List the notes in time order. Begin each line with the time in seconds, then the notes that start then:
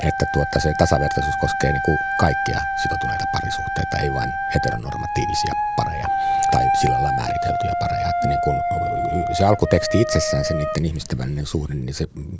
0.00 G5
4.84 G#5
6.02 G5
7.23 F5
9.59 D#5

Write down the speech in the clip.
että tuota, se tasavertaisuus koskee niin kuin kaikkia sitoutuneita parisuhteita, ei vain heteronormatiivisia pareja tai sillä lailla määriteltyjä pareja. Että niin kuin se alkuteksti itsessään, se niiden ihmisten välinen suhde, niin se